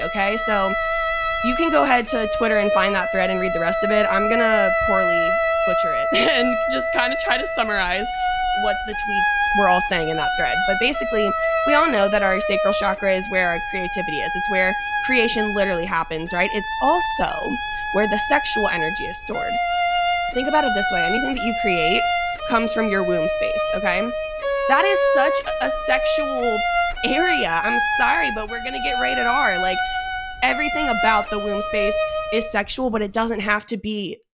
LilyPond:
\new Staff \with { instrumentName = "violin" } { \time 4/4 \tempo 4 = 59 e''2 dis''4 e''4~ | e''2.~ e''8. fis''16~ | fis''8. gis''4 fis''4 e''4 dis''16~ | dis''8. gis''2.~ gis''16 |
a''4 gis''2 f''4 | fis''4 f''4 dis''2 | cis''4 dis''4 f''8 fis''8 gis''4 | fis''2 f''8. dis''4~ dis''16 | }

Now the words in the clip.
Okay. So you can go ahead to Twitter and find that thread and read the rest of it. I'm going to poorly butcher it and just kind of try to summarize what the tweets were all saying in that thread. But basically, we all know that our sacral chakra is where our creativity is. It's where creation literally happens, right? It's also where the sexual energy is stored. Think about it this way anything that you create comes from your womb space, okay? That is such a sexual area. I'm sorry, but we're going to get rated R. Like everything about the womb space is sexual, but it doesn't have to be